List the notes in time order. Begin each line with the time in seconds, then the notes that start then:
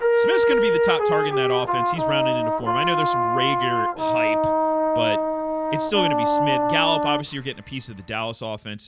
0.00 A#4
0.99 G#4
1.30 G4
1.67 F4
1.96 D#4
2.65 F4
3.96 D#4
5.93 D4